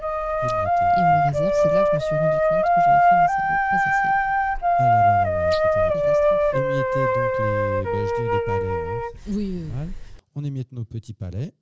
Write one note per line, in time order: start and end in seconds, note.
0.00 0.65 D#5
0.65 1.30 F5
1.33 1.98 D5
1.98 2.62 D#5
2.62 3.27 F5
3.27 4.57 G5
4.61 5.24 F5
5.24 5.89 D#5
5.89 6.53 D5
6.53 7.83 C5
7.83 9.14 A#4